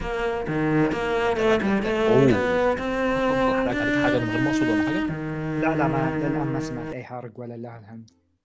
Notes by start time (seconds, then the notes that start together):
0.00 A#3
0.47 D#3
0.91 A#3
1.37 A3
1.62 G3
1.82 A3
2.31 B3
2.78 C4
3.72 D4
4.17 D#4
5.09 D#3